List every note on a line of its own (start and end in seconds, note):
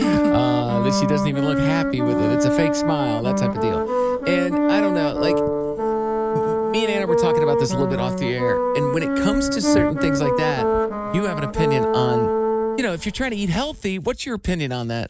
0.00 0.64 D4
0.67 1.30 G3
1.30 1.94 C#4
1.97 3.22 D4
3.22 3.54 G3
3.54 3.85 A3
3.85 4.17 B3
4.20 4.49 C#4
4.49 5.13 D4
5.13 5.76 D3
5.76 7.04 A3
7.05 7.68 A#3
7.68 8.32 F#3
8.36 8.97 B3
8.97 9.60 C#4
9.61 9.93 D4
9.93 10.20 C#4
10.20 10.52 B3
10.56 10.87 A3
10.89 11.53 G#3
11.54 12.81 A3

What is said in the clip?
uh, that she doesn't even look happy with it. It's a fake smile, that type of deal." And I don't know, like me and Anna were talking about this a little bit off the air. And when it comes to certain things like that, you have an opinion on. You know, if you're trying to eat healthy, what's your opinion on that?